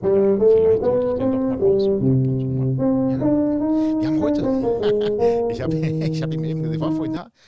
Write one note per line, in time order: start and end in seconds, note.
0.02 0.39 G3
0.39 0.79 A3
0.81 1.19 B3
1.19 1.59 C4
1.59 1.99 G3
1.99 2.78 C3
2.78 3.18 C4
3.20 3.59 D4
3.59 4.19 D#4
4.20 4.40 D4
4.42 4.62 C4
4.63 4.79 A#3
4.79 5.18 G#3
5.18 5.58 A#3
5.63 6.80 D#3
6.80 7.17 D#4